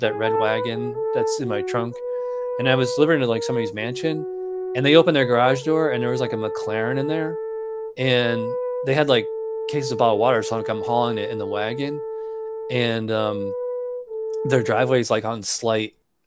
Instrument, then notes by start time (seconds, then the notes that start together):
horn
0.01 G#4
0.23 A4
0.46 B4
0.71 G#4
0.94 A4
1.41 F#4
1.90 B4
3.26 A#4
3.78 F#4
5.16 B4
5.61 A4
7.97 B4
8.91 A4
13.15 B4
14.07 A4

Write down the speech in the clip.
that red wagon that's in my trunk, and I was delivering to like somebody's mansion, and they opened their garage door, and there was like a McLaren in there, and they had like cases of bottled water, so like I'm hauling it in the wagon, and um, their driveway's like on slight,